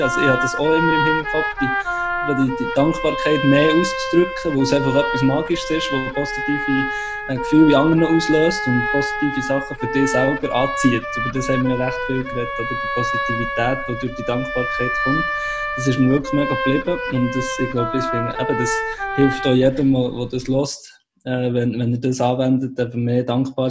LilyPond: \new Staff \with { instrumentName = "oboe" } { \time 4/4 \tempo 4 = 98 f'4 ais'4 gis'8 g'8 f'4 | ais'8 c''2. ais'8~ | ais'4 c''4 gis'2 | ais'4 gis'2. |
a'4 cis''4 d''8 cis''8 b'4 | cis''2. d''4~ | d''2~ d''8 c''4 b'8 | c''4 e'4 a'4 g'4 | }